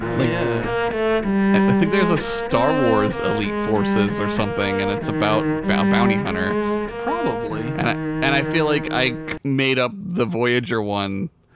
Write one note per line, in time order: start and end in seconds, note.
0.01 0.63 A#2
0.63 0.91 A#3
0.91 1.23 A3
1.23 1.85 G3
1.85 2.16 G#3
2.19 2.50 A#3
2.50 3.11 C4
3.11 3.42 A#3
3.43 3.75 G#3
3.76 4.08 G3
4.08 4.39 G#3
4.40 5.01 A#3
5.01 5.62 D#3
5.62 6.25 G3
6.28 6.88 G#3
6.88 7.50 A#3
7.50 9.38 D#3